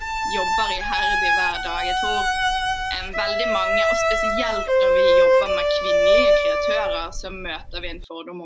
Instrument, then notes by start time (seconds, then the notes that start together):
violin
0.00 A5
0.80 G#5
1.54 F#5
3.13 E5
4.67 C5
5.45 D5